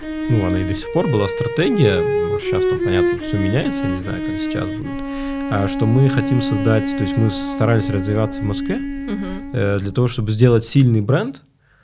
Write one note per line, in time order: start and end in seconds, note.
0.00 0.80 D#4
0.81 1.61 A#4
1.61 2.41 G#4
2.41 2.79 F#4
2.79 3.19 F4
3.19 3.59 D#4
3.62 4.02 C#4
4.03 4.82 D#4
4.82 10.02 C#4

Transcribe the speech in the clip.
ну, она и до сих пор была стратегия, может, сейчас там, понятно, все меняется, не знаю, как сейчас будет, а, что мы хотим создать, то есть мы старались развиваться в Москве э, для того, чтобы сделать сильный бренд,